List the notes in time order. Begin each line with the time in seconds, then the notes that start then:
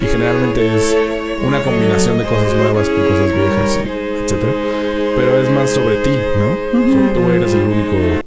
0.00 C#4 E4 G#4 C#5
0.28 B3
0.54 A3 A4
1.10 C#5
1.37 G#3
1.64 F#3 A4 D#5
2.22 G#3 G#4 C5
2.47 F#4
2.74 C#4 E4 G#4 C#5
3.30 G3 A#4
3.55 D#4
3.85 G#3 G#4 C5
6.88 G3
7.14 F3 F4
7.45 G3
7.69 G#3 D#4
7.99 A3 F#4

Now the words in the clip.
y generalmente es una combinación de cosas nuevas con cosas viejas y etcétera. Pero es más sobre ti, ¿no? O sea, tú eres el único